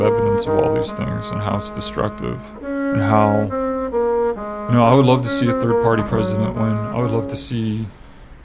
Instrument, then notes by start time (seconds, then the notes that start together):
bassoon
0.00 A#3
0.44 D#3
0.86 G#3
2.60 C#4
3.49 C4
3.91 A#3
4.35 G#3
4.79 C#3
5.23 C#4
5.44 C4
5.67 A#3
5.90 G#3
6.09 F#3
6.54 G#3
6.96 C#3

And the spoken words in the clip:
evidence of all these things and how it's destructive, and how. You know, I would love to see a third-party president win. I would love to see